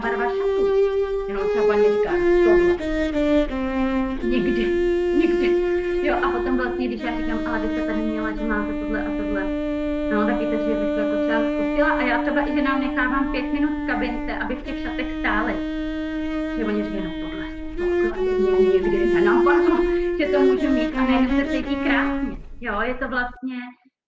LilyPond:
\new Staff \with { instrumentName = "viola" } { \time 4/4 \tempo 4 = 86 g'2 gis'4 f'4 | dis'8 d'8 c'4 f'2~ | f'2 dis'2 | d'1~ |
d'1~ | d'4 dis'2.~ | dis'4. f'8 fis'4 f'4~ | f'4 fis'8 dis'8 c'8 cis'16 dis'16 cis'4 | }